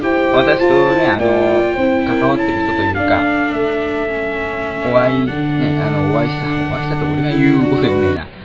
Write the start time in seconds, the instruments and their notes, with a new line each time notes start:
0.00 tuba E4, viola G4, horn C5, trumpet G5
0.58 viola F4, tuba F4, trumpet A5
0.88 viola E4
1.18 tuba A#3, viola F4, horn D5, trumpet G5
1.74 tuba C4, viola E4, horn C5
2.06 horn A#4
2.34 tuba C#4, horn A4, trumpet A5
2.94 viola D4, tuba D4, trumpet F5
3.52 tuba A3, trumpet E5
4.08 viola C#4
5.26 tuba D3, viola D4, trumpet F#5
7.30 viola E4
7.58 tuba D4, viola F#4
7.86 horn B4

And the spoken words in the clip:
あ、私とね、あの、関わってる人というか、お会い、ね、あの、お会いした、お会いしたって俺が言うことでもねえな。